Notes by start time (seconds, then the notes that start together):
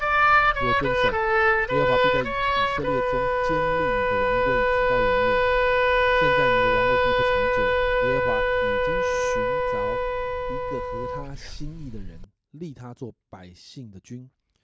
0.00 D5
0.54 C#5
0.83 B4
1.12 A4
1.68 B4
2.24 C#5
2.83 B4